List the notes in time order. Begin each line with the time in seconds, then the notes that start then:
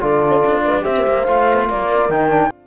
0.00 D3 F4 A4 D5
0.45 D4
0.63 B4
0.81 C4 G4 C5 E5
1.07 A#3
1.24 A3 F4 F5
1.68 A#3 A#4 D5
2.09 D#3 D#4 G5
2.29 D4